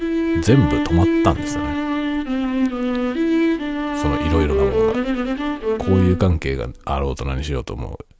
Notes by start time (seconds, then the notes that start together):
0.00 E4
0.46 D4
0.89 E4
1.36 D4
2.25 C4
2.70 B3
3.15 E4
3.58 D4
4.49 G3
4.71 A3
4.92 B3
5.04 C4
5.15 B3
5.25 C4
5.37 D4
5.62 A3
5.80 B3